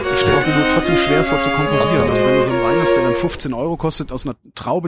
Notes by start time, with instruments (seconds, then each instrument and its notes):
0.00 cello A#3, viola F#4, violin C#5 F#5
0.43 cello C4, viola D#4, violin D#5
0.83 cello C#4, viola F4, violin F5
1.04 viola F#4
1.27 viola G#4, violin C#5
1.65 cello G#3, violin D#5
2.07 viola F#4, violin C5
2.48 cello A#3, viola F4, violin A#4 C#5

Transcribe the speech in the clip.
Ich stelle es mir nur trotzdem schwer vor zu konkurrieren. halt. Also wenn du so einen Wein hast, der dann 15 Euro kostet aus einer Traube,